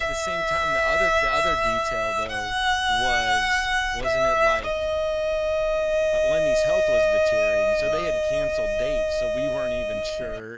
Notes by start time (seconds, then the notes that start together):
0.00 E5
2.28 F#5
4.04 E5
4.63 D#5